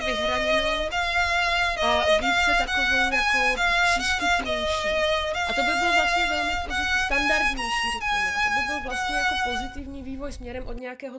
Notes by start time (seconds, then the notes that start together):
0.00 D#5
0.91 F5
1.76 D#5
2.21 F5
2.67 F#5
3.11 G#5
3.56 F5
3.99 F#5
4.19 F5
4.45 D#5
5.34 F5
6.69 F#5
7.10 G#5
7.57 A#5
8.00 G#5
8.89 F#5